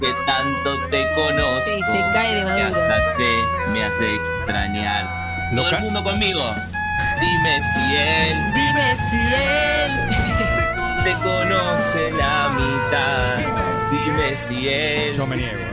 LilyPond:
\new Staff \with { instrumentName = "trumpet" } { \time 4/4 \tempo 4 = 134 cis''2 dis''2 | f''4 fis''8 f''8 dis''4 cis''4 | b'2 fis''2~ | fis''2. gis''4 |
a''4 gis''4 a''8 gis''8 a''4 | gis''4 fis''4 gis''8 fis''8 e''4 | fis''4 e''4 d''4 cis''4 | b'2 a'2 | }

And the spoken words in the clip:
que tanto te conozco. Sí, se cae de maduro. hasta sé, me has de extrañar. Lo Todo el mundo conmigo. Dime si él Dime si él. te conoce la mitad. Dime si él Yo me niego.